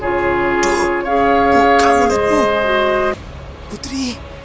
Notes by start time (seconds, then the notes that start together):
0.00 C#3 F4 G#4 C#5
1.04 C#4 G#4 C#5 F5
2.08 G#3 C5 D#5
2.63 F#4